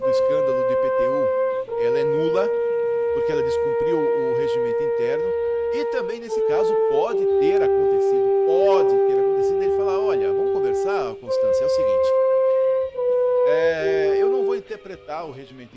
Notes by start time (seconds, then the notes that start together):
0.00 C5
1.67 A#4
6.28 A4
7.09 G4
11.26 C5
12.94 B4
13.80 G4